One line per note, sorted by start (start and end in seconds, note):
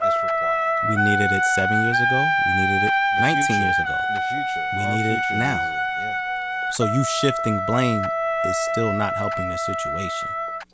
0.00 0.95 E5
0.95 1.92 F#5
1.92 3.84 G5
3.84 6.75 F#5
6.79 10.63 E5